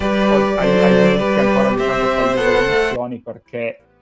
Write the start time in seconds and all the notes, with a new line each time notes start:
0.00 G3 G4 B4 D5
0.59 F#3 A4 C5
1.17 G3 G4 B4
1.78 C4 C5 E5
2.36 B3 A4 F#5
2.65 A3